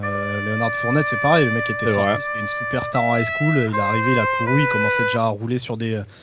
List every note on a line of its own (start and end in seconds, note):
0.02 2.93 D5
2.93 3.67 E5
3.72 4.46 C5
4.46 5.17 B4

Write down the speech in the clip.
Euh, Leonard Fournette, c'est pareil. Le mec était sorti, c'était une superstar en high school. Il est arrivé, il a couru, il commençait déjà à rouler sur des,